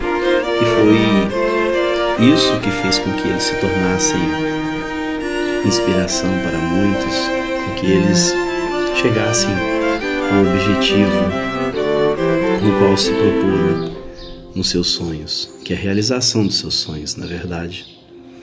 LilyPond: <<
  \new Staff \with { instrumentName = "violin" } { \time 4/4 \tempo 4 = 138 ais'8 c''8 d''4 dis''4 c''4 | d''4 dis''4 f''4 g''4~ | g''1 | ais''2 g''2~ |
g''2 a''2~ | a''4 g''4. f''8 g''8 f''8 | e''4 d''4 e''4 d''4 | c''4 b'4 a'4 g'4 | }
  \new Staff \with { instrumentName = "violin" } { \time 4/4 f'4 ais'2 c''4~ | c''8 ais'8 g'4 ais'2~ | ais'1~ | ais'4 d''4 c''2~ |
c''1 | d''2 c''4 g'4~ | g'2. fis'4 | g'8 a'8 g'4 e'2 | }
  \new Staff \with { instrumentName = "viola" } { \time 4/4 d'8 dis'8 f'4 g'4 f'4~ | f'4 dis'4 d'4 dis'4~ | dis'1 | f'2 e'2~ |
e'2 f'2~ | f'2 e'4 d'4 | c'4 b4 c'8 b8 a4 | e'4 d'4 c'4 b4 | }
  \new Staff \with { instrumentName = "cello" } { \time 4/4 ais4. a8 g4 a4 | ais4 c'4 ais4 dis'4~ | dis'4 dis2 dis'4 | d'4 ais4 c'2~ |
c'2 f4 f'8 e'8 | d'8 c'8 ais8 g8 a4 b4 | c'4 g4 c4 d4 | e8 fis8 g4 a4 e4 | }
>>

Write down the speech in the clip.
E foi isso que fez com que eles se tornassem inspiração para muitos, com que eles chegassem ao objetivo com o qual se proporam nos seus sonhos, que é a realização dos seus sonhos, na verdade.